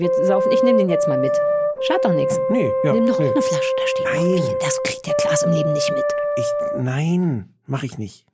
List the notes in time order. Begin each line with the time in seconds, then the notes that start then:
0.00 C5
0.88 D5
1.76 C5
5.06 D5